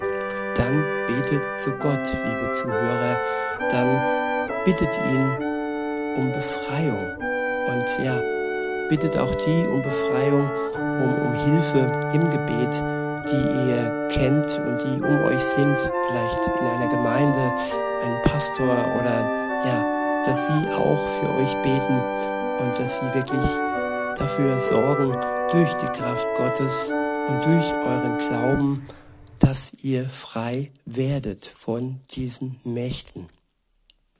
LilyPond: <<
  \new Staff \with { instrumentName = "trumpet" } { \time 4/4 \tempo 4 = 67 d''2 e''4 fis''4 | g''4 e''4 fis''2 | g''4 fis''4 e''2 | fis''1~ |
fis''8. g''4 a''2 ais''16~ | ais''8. a''2 g''4~ g''16~ | g''2 fis''4 e''4 | d''4 e''4 fis''2 | }
  \new Staff \with { instrumentName = "horn" } { \time 4/4 b'2 c''2 | b'4 a'2. | b'4 fis'4 b'4 a'4~ | a'2~ a'8. d''4~ d''16~ |
d''8. c''2 d''4~ d''16~ | d''8. dis''4 d''4~ d''16 b'4~ | b'2 a'8 d''8 b'4~ | b'4 a'2. | }
  \new Staff \with { instrumentName = "trombone" } { \time 4/4 g'2. a'4 | d'4 e'4 d'2~ | d'2. cis'4 | d'2~ d'8. a'4~ a'16~ |
a'8. g'4 f'2 g'16~ | g'4.~ g'16 fis'4~ fis'16 d'4~ | d'4. e'8 fis'4 g'4 | fis'4 e'4 d'2 | }
  \new Staff \with { instrumentName = "tuba" } { \time 4/4 g2 c'4 a4 | b4 cis'4 d'4 cis'4 | b4 a4 g4 a4 | d2~ d8. d'4~ d'16~ |
d'8. e'4 f'8 e'8 d'8 c'8 ais16~ | ais8. c'4~ c'16 d'4 g4~ | g4 b8 cis'8 d'8 b8 g8 a8 | b4 cis'4 d'2 | }
>>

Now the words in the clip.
dann betet zu Gott, liebe Zuhörer, dann bittet ihn um Befreiung. Und ja, bittet auch die um Befreiung um, um Hilfe im Gebet, die ihr kennt und die um euch sind, vielleicht in einer Gemeinde, ein Pastor oder ja, dass sie auch für euch beten und dass sie wirklich dafür sorgen, durch die Kraft Gottes und durch euren Glauben, dass ihr frei werdet von diesen Mächten.